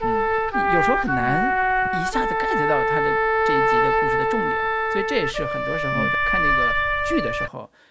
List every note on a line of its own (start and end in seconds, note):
0.00 0.52 A4
0.52 1.05 G4
1.06 2.12 F#4
2.12 5.33 A4
5.34 7.48 D5